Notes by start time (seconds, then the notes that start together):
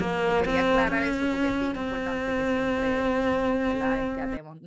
0.00 A#3
0.45 C4
0.87 C#4
1.74 C4